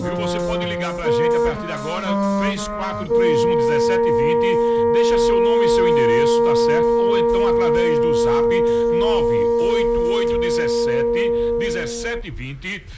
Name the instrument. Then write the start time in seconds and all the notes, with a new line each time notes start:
bassoon
0.00 F3
1.02 A#3
1.52 G#3
2.03 G3
2.55 G#3
3.07 A#3